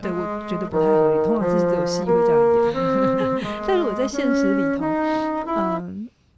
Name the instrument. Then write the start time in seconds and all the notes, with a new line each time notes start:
bassoon
0.02 G#3
0.71 D#3
1.39 F3
2.05 A#3
2.73 C4
3.42 G#3
4.11 C#4
4.79 D#4
5.46 E4